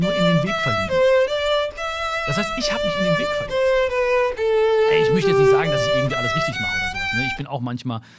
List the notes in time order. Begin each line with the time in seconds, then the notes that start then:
0.01 D5
0.46 E5
0.88 C5
1.27 D5
1.77 E5
2.60 D5
3.49 C5
3.89 B4
4.36 A4
5.21 G4
5.64 D5
6.10 E5
6.52 F#5
6.94 G5